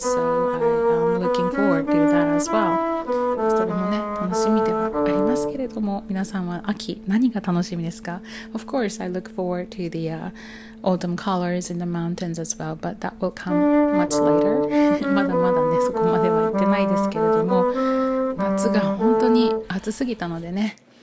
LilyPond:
\new Staff \with { instrumentName = "bassoon" } { \time 4/4 \tempo 4 = 98 b4 ais4 b8 cis'8 d'4 | e'4 b8 a8 gis4 a4 | d4 a2.~ | a1~ |
a1~ | a2 d'4 d4 | d'8 cis'8 b4 a4 g4 | a8 b8 c'4 g4 a4 | }